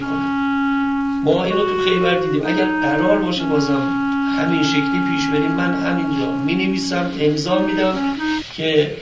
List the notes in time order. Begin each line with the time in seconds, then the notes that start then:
0.00 C#4
1.47 F#4
2.40 D#4
3.34 C#4
7.47 D#4
7.91 C#4
8.16 D#4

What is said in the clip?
کنن. ما اینو تو خیبر دیدیم. اگر قرار باشه بازم همین شکلی پیش بریم من همینجا می نویسم امضا میدم که